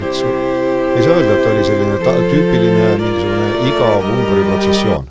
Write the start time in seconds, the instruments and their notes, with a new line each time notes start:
0.00 cello C3, viola E4, violin G4 C5
1.98 cello F3, viola F4, violin A4
2.97 cello A#3, violin A#4 D5
3.49 cello A3
4.00 cello G3, viola G4, violin D#5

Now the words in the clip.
mõttes ei saa öelda, et oli selline ta-, tüüpiline mingisugune igav Ungari protsessioon